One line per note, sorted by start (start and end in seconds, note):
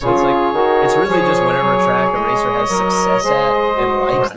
0.00 0.52 C#3
0.00 0.53 F4
0.00 1.08 G#4
0.00 2.11 C#5
0.52 1.06 D#3
0.52 1.06 F#4
1.06 1.60 F3
1.06 2.67 G#4
1.06 3.23 C#5
1.61 2.13 F#3
2.13 2.66 G#3
2.13 4.29 D#5
2.68 3.22 F#3
2.68 3.21 A#4
3.21 4.29 G#3
3.21 3.73 G#4
3.21 4.29 C5
3.73 4.27 F#4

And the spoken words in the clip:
So it's Mhm. like it's really just whatever track a racer has success at and likes. Right.